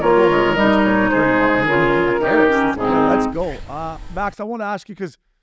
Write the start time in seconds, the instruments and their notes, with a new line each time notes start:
0.00 bassoon A#3, clarinet F4, oboe A#4, flute C#5
0.30 bassoon G#3
0.53 bassoon G3, clarinet D#4, flute D#5
0.83 flute C#5
1.10 bassoon G#3, oboe G#4, flute C5
1.65 bassoon C#3, clarinet F4, flute A#4
2.19 bassoon D#3, clarinet D#4, oboe G4
2.48 clarinet C#4
2.75 bassoon G#2, clarinet C4, oboe D#4, flute G#4